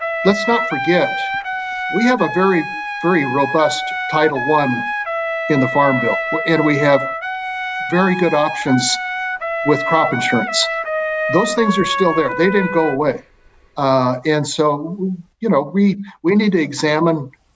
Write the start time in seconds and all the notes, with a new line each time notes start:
0.00 E5
0.70 G5
1.44 F#5
2.18 G#5
3.58 F#5
4.34 G#5
5.05 E5
7.21 F#5
7.92 G#5
8.66 F#5
9.40 E5
10.12 F#5
10.48 E5
10.84 D#5
11.56 C#5
12.27 B4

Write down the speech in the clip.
let's not forget we have a very, very robust Title One in the Farm Bill, and we have very good options with crop insurance. Those things are still there; they didn't go away, uh, and so you know we we need to examine